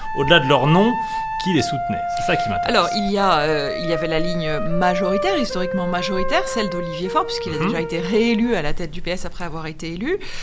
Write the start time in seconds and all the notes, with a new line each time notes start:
0.00 A5
1.56 F5
3.13 D#5
4.69 D5
5.48 C5
7.03 A#4